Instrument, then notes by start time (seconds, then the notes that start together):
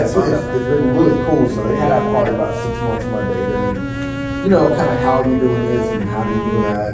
cello
0.00 B3
1.50 G#3
2.28 A#3
3.01 B3
3.75 C#4
4.52 B3
5.24 A3
6.03 G#3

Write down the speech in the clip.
It's, it's, it's been really cool. So they had probably about six months of my data and you know, kind of how are you doing this and how do you doing that,